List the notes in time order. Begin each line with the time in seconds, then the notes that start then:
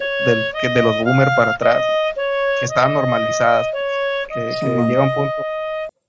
0.00 C#5
0.53 D#5
1.04 F5
1.60 D#5
2.16 C#5
2.69 D#5
3.73 C#5
4.29 D#5